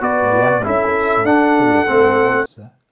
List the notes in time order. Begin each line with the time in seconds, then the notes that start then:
0.00 B3 F#4 B4 D5
0.63 C#4 E4 A4 E5
1.23 D4 F#5
1.87 A3 C4